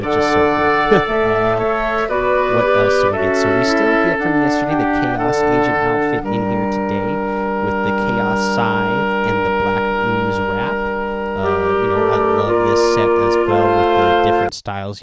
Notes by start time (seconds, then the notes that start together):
0.00 D3 A4 D5 F#5
1.06 A3 E5
1.58 C#5
2.08 B3 F#4 B4 D5
2.62 G4
3.11 C#4 F#4 A4 E5
3.65 E4
4.15 D4 F#5
4.68 G4
5.18 D3 A4
6.22 G3 A#4 G5
11.41 G4 D5
11.93 A3
12.45 A#3 F4
13.45 A3 C5 F5